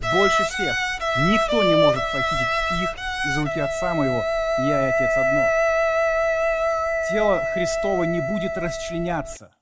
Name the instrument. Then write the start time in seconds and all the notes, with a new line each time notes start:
violin
0.02 E5
0.50 F#5
1.00 E5
1.48 D5
1.95 E5
2.97 F#5
3.45 E5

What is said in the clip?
больше всех. Никто не может похитить их из руки Отца моего, я и Отец одно. Тело Христово не будет расчленяться,